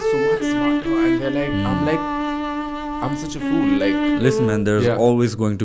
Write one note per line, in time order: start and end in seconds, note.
0.00 0.40 A4
0.40 0.81 D4
0.85 1.21 E4
1.21 3.37 D4
3.40 3.80 C#4
3.80 4.21 D4
4.21 4.62 A3